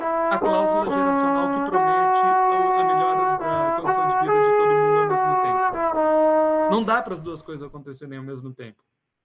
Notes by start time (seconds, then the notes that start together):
0.00 E4
0.43 D#4
0.89 C#4
1.72 F#4
3.40 E4
3.86 F#4
4.27 G#4
5.09 F#4
5.73 E4
5.94 D#4